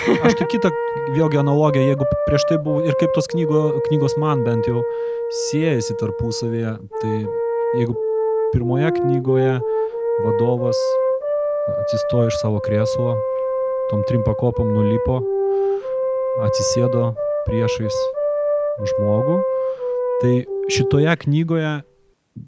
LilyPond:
\new Staff \with { instrumentName = "horn" } { \time 4/4 \tempo 4 = 91 ais'2~ ais'8 c''8 d''4 | c''4 ais'2.~ | ais'2~ ais'8 a'8 ais'4 | a'4 f'4 g'8 a'8 ais'4 |
c''4 d''2 c''4~ | c''2 b'4 g'4 | c''2 d''8 b'8 c''8 d''8~ | d''8 c''4. b'4 g'4 | }